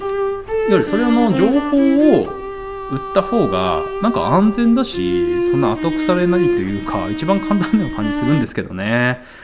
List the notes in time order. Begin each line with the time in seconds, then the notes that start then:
0.00 G4
0.48 A4
0.87 D4
1.30 C4
1.53 D4
1.77 E4
1.99 F4
2.25 G4
4.93 F4
5.76 D#4
6.18 F4
6.68 D#4
8.01 D4